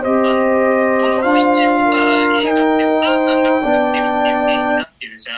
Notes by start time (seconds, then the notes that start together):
0.00 C4 G4 C5 D#5
1.22 D4 F4 F5
1.84 A#4
2.42 D#4 G5
3.05 C5
3.62 B3 D4 D5